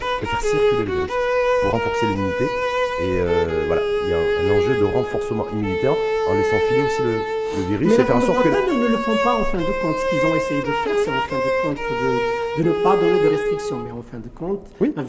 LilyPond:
\new Staff \with { instrumentName = "violin" } { \time 4/4 \tempo 4 = 138 b'8 ais'8 gis'4 fis'8 b'4. | ais'4 b'2~ b'8 a'8 | gis'1~ | gis'4 a'2.~ |
a'2 b'2 | cis''2 c''2~ | c''8 ais'8 gis'8 ais'8 c''4 ais'4~ | ais'4 gis'2. | }